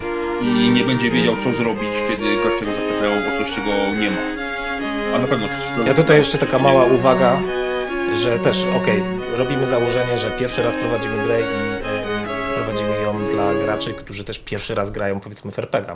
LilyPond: <<
  \new Staff \with { instrumentName = "violin" } { \time 4/4 \tempo 4 = 137 ais'1 | c''4 cis''4 dis''4 f''4 | fis''2 f''4 dis''4 | f''2 gis''2 |
ais''4 gis''2 ais''4~ | ais''4 fis''2. | gis''2 fis''4 gis''8 fis''8 | e''4 dis''4 cis''2 | }
  \new Staff \with { instrumentName = "violin" } { \time 4/4 f'4 g'4. gis'8 ais'4 | gis'4 ais'4 gis'2 | ais'4 gis'2.~ | gis'2. cis''4~ |
cis''4 dis''4 cis''2~ | cis''4 dis''2.~ | dis''4 cis''2 dis''4 | cis''4 c''4 gis'2 | }
  \new Staff \with { instrumentName = "viola" } { \time 4/4 d'2 dis'2~ | dis'4 f'4 dis'4 cis'4~ | cis'4 dis'4 cis'4. c'8 | cis'2~ cis'8 dis'8 f'4 |
fis'2 f'4 fis'4~ | fis'1 | dis'4 gis'4 ais'4 gis'4~ | gis'2 e'2 | }
  \new Staff \with { instrumentName = "cello" } { \time 4/4 ais4 g4 dis8 f8 g8 dis8 | gis4 ais4 c'4 cis'4 | ais4 c'4 cis'4 gis4 | cis2 cis'8 c'8 ais8 gis8 |
fis4 b4 cis'4 fis4~ | fis4 b2. | c'4 cis'2 c'8 gis8 | cis'4 gis4 cis2 | }
>>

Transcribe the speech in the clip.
I nie będzie wiedział, co zrobić, kiedy gracze go zapytają o coś, czego nie ma. A na pewno. Ja tutaj jeszcze taka mała uwaga, że też, okej, robimy założenie, że pierwszy raz prowadzimy grę i y, y, prowadzimy ją dla graczy, którzy też pierwszy raz grają powiedzmy w RPG.